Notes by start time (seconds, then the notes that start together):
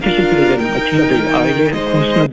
0.00 D4 F4 A#4 F5
0.57 D#4 G5
1.16 D#3
1.71 G#3 C5 D#5